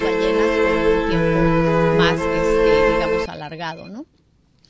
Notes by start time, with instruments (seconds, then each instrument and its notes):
0.00 cello A3, viola E4, violin A4 C5
1.10 cello E3, violin B4
1.65 violin G#4
2.16 cello A3, violin A4 C5